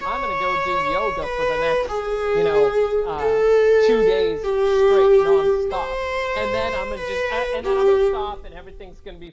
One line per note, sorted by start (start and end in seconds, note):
0.00 1.22 C#5
1.22 1.86 B4
1.88 3.16 G#4
3.18 4.43 A4
4.43 5.70 G4
5.70 6.96 C5
6.96 7.60 B4
7.64 8.27 G4